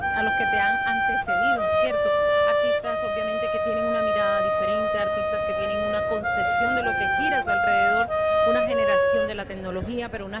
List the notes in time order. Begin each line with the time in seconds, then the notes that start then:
0.00 G5
1.26 F5
1.57 D#5
1.88 D5
2.82 D#5
6.22 F5
6.82 G5
7.45 F5
8.07 D#5
8.68 C#5